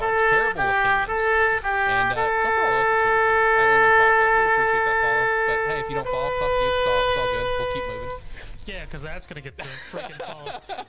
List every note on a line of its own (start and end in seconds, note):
0.00 0.54 A4
0.56 1.07 G4
1.07 1.61 A4
1.62 2.15 G4
2.15 6.03 A4
6.04 8.18 B4